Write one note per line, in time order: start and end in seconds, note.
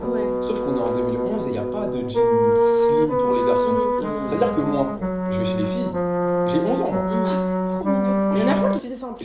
0.00 2.13 B2
2.13 3.08 A#3
3.08 4.02 B3
4.02 4.97 G#3
5.00 5.92 F#3
5.92 6.87 F3
6.90 7.83 F#3
7.83 8.78 G3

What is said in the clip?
Ouais. Sauf qu'on est en 2011 et il n'y a pas de jean slim pour les garçons. Mhm. C'est-à-dire que moi, je vais chez les filles, j'ai 11 ans moi. Trop mignon. Il y en a plein qui faisaient ça en plus.